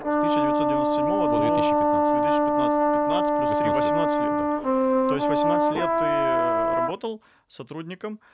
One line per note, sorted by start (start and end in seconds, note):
0.00 4.62 D4
4.62 5.17 C4
5.17 5.75 D4
5.76 6.91 E4